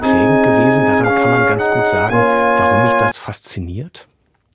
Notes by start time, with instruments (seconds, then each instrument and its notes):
0.00 tuba C4, trombone D#4, horn G#4, trumpet G#5
1.03 tuba C#4, trombone C#4, trumpet F5
1.58 trombone D#4, trumpet F#5
2.08 tuba A#3, trombone F4, horn C#5, trumpet G#5